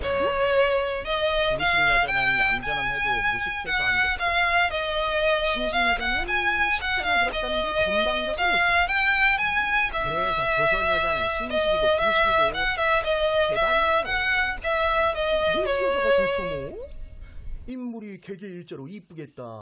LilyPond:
\new Staff \with { instrumentName = "violin" } { \time 4/4 \tempo 4 = 115 cis''2 dis''4 f''4 | g''4 gis''2 fis''4 | f''4 dis''2 f''8 fis''8 | gis''4 fis''8 f''8 dis''2 |
f''4 g''4 gis''4 e''4~ | e''2 dis''4 e''4 | fis''8 e''8 dis''4 e''4 fis''4 | e''4 dis''4 cis''2 | }